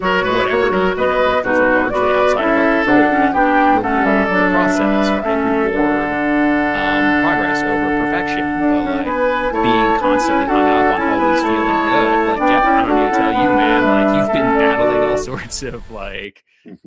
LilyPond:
<<
  \new Staff \with { instrumentName = "flute" } { \time 4/4 \tempo 4 = 126 cis''2 dis''4 b'4 | d''4 e''4 fis''4 g''4 | fis''8 e''8 d''8 e''2~ e''8 | fis''1~ |
fis''2. gis''4 | a''4 gis''4 fis''4 gis''4 | a''2 g''4 fis''4~ | fis''4 e''4. d''4. | }
  \new Staff \with { instrumentName = "oboe" } { \time 4/4 ais'8 b'8 cis''8 ais'8 b'4 fis'4 | b'4 a'2 g'4 | a'2 b'4 a'4~ | a'1~ |
a'2. b'4 | cis''4 b'4 a'4. b'8 | cis''2 d''4 a'4 | b'2 a'2 | }
  \new Staff \with { instrumentName = "clarinet" } { \time 4/4 fis'2. dis'4 | fis'4 e'4 d'8 cis'8 d'4 | cis'4 d'2 cis'4 | d'1~ |
d'1 | e'4 d'8 e'8 fis'4 e'4~ | e'2 d'8 e'8 fis'8 e'8 | d'2 cis'4 fis'4 | }
  \new Staff \with { instrumentName = "bassoon" } { \time 4/4 fis8 gis8 ais8 fis8 b4 b,4 | b4 cis'4 d'4 b4 | a8 g8 fis4 g4 a4 | d1~ |
d2 d'8 cis'8 b4 | a4 b8 cis'8 d'4 cis'8 b8 | a8 gis8 a4 b8 cis'8 d'8 cis'8 | b8 a8 g4 a4 d4 | }
>>